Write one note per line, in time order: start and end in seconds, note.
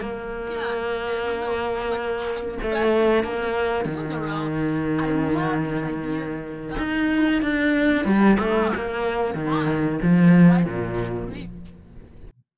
0.00 2.58 A#3
2.62 3.23 A3
3.23 3.84 A#3
3.84 6.75 D#3
6.77 7.42 D#4
7.42 8.05 D4
8.05 8.37 G3
8.39 8.71 A3
8.74 9.34 A#3
9.34 9.99 D#3
10.02 10.64 F3
10.64 11.29 A#2